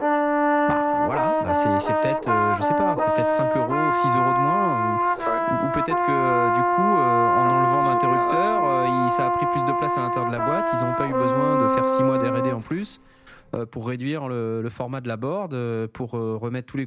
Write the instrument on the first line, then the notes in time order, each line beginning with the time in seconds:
trombone
0.00 D4
1.15 D#4
1.46 D4
1.85 D#4
2.27 F4
2.60 D4
2.99 D#4
3.69 F4
5.18 E4
5.90 F4
10.37 E4
11.10 C4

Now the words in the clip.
Bah voilà, bah c'est c'est peut-être, euh, je sais pas, c'est peut-être 5 euros, 6 euros de moins, ou Ouais. ou, ou peut-être que euh, du coup, euh, en enlevant l'interrupteur, place, euh, ça a pris plus de place à l'intérieur de la boîte. Ils n'ont pas eu besoin de faire 6 mois d'R&D en plus euh, pour réduire le, le format de la board, euh, pour euh, remettre tous les